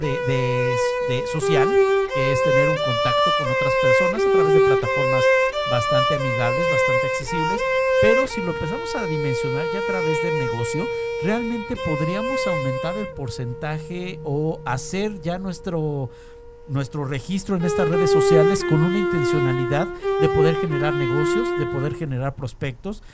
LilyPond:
\new Staff \with { instrumentName = "violin" } { \time 4/4 \tempo 4 = 87 b'2 g'4 c''4 | d''4 c''4 g'4 c''4 | d''4 c''4. ais'8 c''4 | ais'1~ |
ais'4 c''2 ais'4~ | ais'1~ | ais'4. gis'8 g'4 f'4~ | f'4 g'4 f'2 | }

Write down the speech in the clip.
de, de social, que es tener un contacto con otras personas a través de plataformas bastante amigables, bastante accesibles, pero si lo empezamos a dimensionar ya a través del negocio, realmente podríamos aumentar el porcentaje o hacer ya nuestro nuestro registro en estas redes sociales con una intencionalidad de poder generar negocios, de poder generar prospectos,